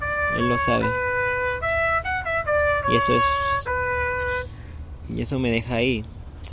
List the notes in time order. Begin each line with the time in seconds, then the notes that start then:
0.00 D5
0.39 C#5
0.81 B4
1.61 E5
2.04 F#5
2.24 E5
2.45 D5
2.83 C#5
3.66 B4